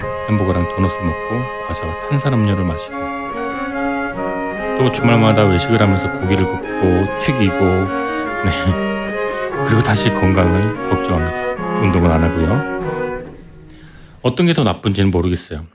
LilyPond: <<
  \new Staff \with { instrumentName = "trumpet" } { \time 4/4 \tempo 4 = 145 dis''1~ | dis''2. f''4 | fis''4 f''4 dis''2 | f''2. fis''4 |
gis''2 f''4 fis''4 | f''4 dis''2 cis''4 | dis''4 b'4 cis''4 dis''4 | cis''4 b'4 ais'4 b'4 | }
  \new Staff \with { instrumentName = "saxophone" } { \time 4/4 c''1~ | c''2. cis''4~ | cis''4 gis'4 ais'4 gis'4~ | gis'2. ais'4 |
gis'4 c''4 cis''2~ | cis''2 c''4 gis'4 | ais'4 gis'4 fis'2 | gis'2 fis'2 | }
  \new Staff \with { instrumentName = "cello" } { \time 4/4 gis'1~ | gis'1 | cis'2. c'4 | cis'1 |
dis'4 gis'2 cis'8 dis'8 | f'8 cis'8 ais'4 gis'8 fis'8 f'4 | dis'2 cis'4 b4 | gis4 cis'2 b4 | }
  \new Staff \with { instrumentName = "double bass" } { \time 4/4 gis1~ | gis2. cis'4 | ais8 c'8 cis'4 fis4 gis4 | cis2 c'4 ais4 |
c'4 gis4 cis'4 ais4 | gis4 g4 gis4 cis4 | g4 gis4 ais4 b4 | f2 fis4 dis4 | }
>>